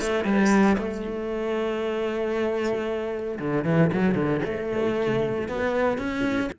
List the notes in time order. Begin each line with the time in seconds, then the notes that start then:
0.00 A3
0.24 G3
0.78 A3
3.39 D3
3.64 E3
3.92 F#3
4.15 D3
4.44 A3
5.48 B3
5.98 C#4